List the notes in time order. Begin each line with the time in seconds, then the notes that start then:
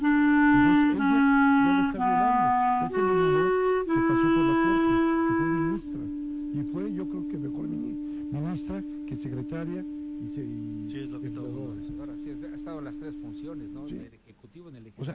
0.00 D4
0.95 C#4
1.96 B3
2.89 F#4
3.86 E4
5.78 D4